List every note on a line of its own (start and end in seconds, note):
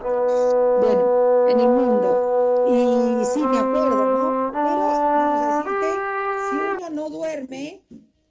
0.00 3.39 B3
3.39 4.52 C4
4.52 5.65 D4
5.65 6.78 G4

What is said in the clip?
Bueno, en el mundo. Y sí, me acuerdo, ¿no? Pero vamos a decirte, si uno no duerme,